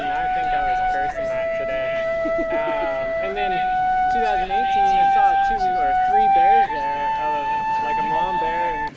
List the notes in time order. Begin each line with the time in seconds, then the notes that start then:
0.00 F#5
1.14 E5
3.34 F#5
4.47 G5
5.58 F#5
6.11 G5
6.67 A5